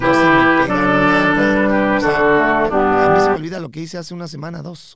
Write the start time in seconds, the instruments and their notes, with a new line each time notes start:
0.00 bassoon E3, clarinet E4, oboe G4, flute B4
0.66 bassoon F#3, clarinet D4, oboe A4, flute D5
1.34 bassoon G3, flute B4
1.69 oboe G4
2.00 bassoon D3, oboe F#4, flute A4
2.36 clarinet A3
2.69 bassoon G2, clarinet B3, oboe D4, flute G4